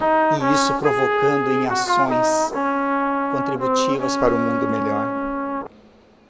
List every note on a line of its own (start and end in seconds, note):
0.00 0.40 D#4
0.40 0.82 C#4
0.84 1.68 G#4
1.69 1.87 F#4
1.87 2.08 F4
2.09 2.51 D#4
2.54 3.58 C#4
3.58 3.98 C4
3.98 5.66 C#4